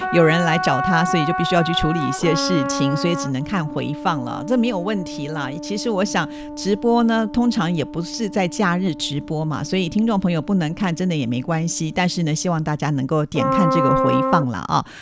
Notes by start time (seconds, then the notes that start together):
0.00 F#4
2.23 C#4
3.32 D4
13.35 C4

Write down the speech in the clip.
有人来找他，所以就必须要去处理一些事情，所以只能看回放了。这没有问题啦。其实我想直播呢，通常也不是在假日直播嘛，所以听众朋友不能看，真的也没关系。但是呢，希望大家能够点看这个回放了啊。